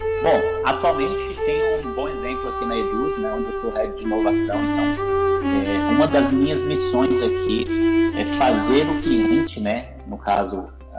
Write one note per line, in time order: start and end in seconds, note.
0.00 0.66 A4
0.66 1.34 G4
1.37 1.82 A4
1.83 4.04 G4
4.04 4.49 E4
4.53 4.96 D4
4.96 5.41 G4
5.41 5.64 C#4
5.65 6.08 D4
6.08 6.31 C#4
6.31 7.67 F#4
7.67 8.12 E4
8.12 9.02 D4
9.03 9.47 E4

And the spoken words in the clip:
Bom, atualmente tem um bom exemplo aqui na Eduz, né, onde eu sou head de inovação, então é, uma das minhas missões aqui é fazer o cliente, né, no caso